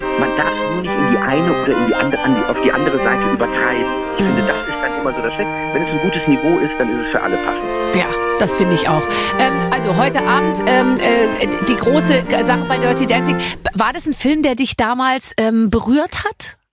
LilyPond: <<
  \new Staff \with { instrumentName = "oboe" } { \time 4/4 \tempo 4 = 142 c''2 d''4 dis''4 | f''4 g''8 f''8 dis''4 d''4 | c''2 f''2 | g''1~ |
g''4 f''4 dis''4 d''4 | c''4 d''2 c''4 | d''4 ais'4 c''4 d''4 | c''4 ais'2 a'4 | }
  \new Staff \with { instrumentName = "violin" } { \time 4/4 g'4 c''4 b'4 c''4 | b'8 c''8 d''4 g'8 c''4 b'8 | g'2 c''4 ais'4~ | ais'1~ |
ais'2 c''4 ais'4 | g'8 a'8 ais'2. | a'4 g'4 f'8 dis'8 d'8 e'8 | f'8 dis'8 d'4 g'4 f'4 | }
  \new Staff \with { instrumentName = "saxophone" } { \time 4/4 dis'2 g'2 | f'8 dis'8 d'4 dis'8 f'8 g'4 | dis'2. d'4 | dis'1~ |
dis'4 f'2. | dis'4 f'4 g'2 | d'2 c'4 f8 g8 | a4 ais4 c'2 | }
  \new Staff \with { instrumentName = "cello" } { \time 4/4 c'4 gis4 g4 c4 | d'8 c'8 b4 c'4 g4 | c'4. ais8 a4 ais4 | dis2. dis'4~ |
dis'4 d'4 a4 ais4 | c'4 ais8 gis8 g8 f8 e4 | fis4 g4 a4 ais4 | f4 g8 f8 e4 f4 | }
>>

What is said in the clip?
Man darf es nur nicht in die eine oder in die andere, an die, auf die andere Seite übertreiben. Ich Mhm. finde, das ist dann immer so das Schlechte. Wenn es ein gutes Niveau ist, dann ist es für alle passend. Ja, das finde ich auch. Ähm, also heute Abend ähm, äh, die große Sache bei Dirty Dancing. War das ein Film, der dich damals ähm, berührt hat?